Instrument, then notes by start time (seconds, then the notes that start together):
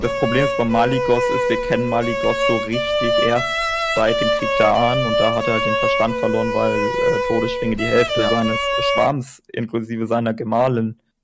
violin
0.02 C#5
0.69 B4
2.00 C#5
2.72 D5
3.35 E5
4.06 D5
4.39 C#5
4.75 D5
5.39 C#5
6.06 B4
7.78 E5
8.08 D5
8.41 C#5